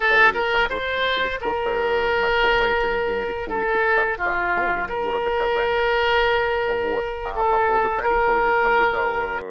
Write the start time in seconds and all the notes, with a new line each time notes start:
0.00 A4
0.33 A#4
0.69 C5
1.40 A#4
3.49 A4
4.18 F4
4.88 A#4
7.35 A4
8.02 A#4